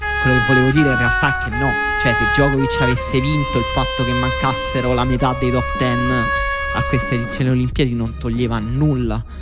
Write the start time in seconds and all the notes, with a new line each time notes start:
0.01 G#4
0.74 F#4
1.51 G#4
2.57 A#4
2.96 C5
5.19 C#5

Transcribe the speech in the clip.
quello che volevo dire in realtà è che no, cioè se Djokovic avesse vinto il fatto che mancassero la metà dei top 10 a questa edizione Olimpiadi non toglieva nulla